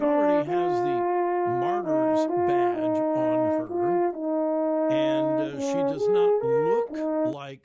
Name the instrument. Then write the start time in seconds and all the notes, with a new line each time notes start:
horn
0.00 D4
0.46 F4
1.84 D#4
2.29 F4
2.74 D#4
3.69 F4
4.13 D#4
5.51 C#4
5.95 G#4
6.41 A#4
6.89 D#4